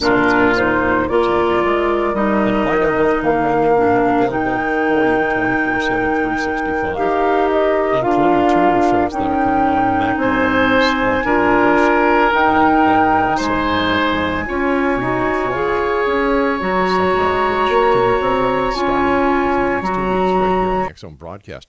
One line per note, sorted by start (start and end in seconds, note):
0.00 1.06 A#2
0.00 0.54 D4
0.00 1.07 F4
0.00 0.54 A#4
0.55 1.09 D#4
0.55 1.08 C5
1.07 1.64 A#3
1.07 2.15 F4
1.07 10.18 A#4
1.07 2.15 D5
1.64 2.13 G#3
2.13 2.67 G3
2.13 3.75 D#4
2.13 3.22 D#5
2.68 3.22 D#3
3.23 4.30 A#3
3.23 4.30 F5
3.76 4.28 D4
4.28 6.97 D#3
4.28 6.96 D#4
4.28 6.95 G5
6.95 8.04 D#4
6.95 8.01 G4
6.95 7.48 F5
7.51 8.02 D#5
8.01 9.11 D4
8.01 9.08 F4
8.01 9.09 F5
9.11 10.16 C#4
9.11 11.25 D#4
9.11 10.17 G5
10.16 11.23 C4
10.16 11.25 C5
10.16 12.31 G#5
11.24 12.31 D4
11.24 12.31 F4
11.24 13.37 A#4
12.31 14.45 D#4
12.31 13.40 D#4
12.31 13.40 G5
13.37 14.47 G#3
13.37 14.44 C5
13.37 16.61 G#5
14.45 15.00 C#4
14.45 14.98 F4
14.45 20.88 C#5
15.00 15.50 D#4
15.00 15.53 F#4
15.50 16.04 F4
15.50 16.60 G#4
16.06 16.59 C#4
16.60 17.15 F#3
16.60 18.74 F#4
16.60 18.74 A#5
17.16 17.68 G#3
17.68 18.19 A#3
18.19 18.73 C4
18.74 19.81 C#4
18.74 19.81 F4
18.74 19.81 G#5
19.81 20.88 F#3
19.81 20.88 F#4
19.81 20.88 A#5